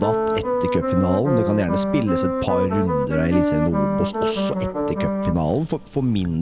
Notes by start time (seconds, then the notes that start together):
0.00 A3
0.41 B3
0.80 C4
1.24 F3
1.66 G3
2.05 C4
2.46 B3
2.69 A3
2.86 B3
3.09 C#4
3.29 D4
3.71 G3
4.12 A3
4.34 G3
4.54 F#3
4.72 D3
4.94 G3